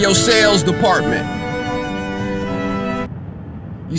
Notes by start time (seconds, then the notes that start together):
0.00 C#4 E4 A4 E5
0.61 D4 F#5
1.22 B3 B4
1.87 G3
2.46 C#4 E5
2.77 B3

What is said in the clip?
your sales department. You